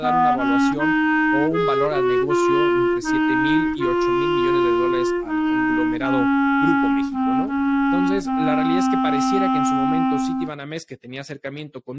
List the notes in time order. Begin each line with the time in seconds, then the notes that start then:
0.02 B3
0.36 C#4
0.76 D#4
1.50 G#4
1.90 F#4
2.26 F4
3.01 D#4
3.77 F4
5.25 D#4
5.99 C#4
7.11 C4
7.46 C#4
8.23 C4